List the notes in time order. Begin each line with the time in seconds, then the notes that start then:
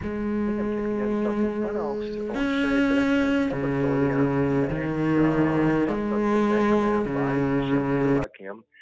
0.02 G#3
2.34 C#4
3.52 C#3
4.70 D#3
5.87 G#3
7.05 C#3